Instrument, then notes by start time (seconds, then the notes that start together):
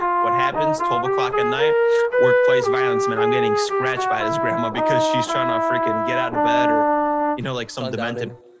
trombone
0.00 F4
0.54 D#4
0.79 F4
1.04 G4
1.32 G#4
1.57 A#4
2.11 B4
2.63 G4
3.16 G#4
3.69 G4
3.95 F#4
4.19 E4
4.76 D#4
5.27 E4
6.34 D4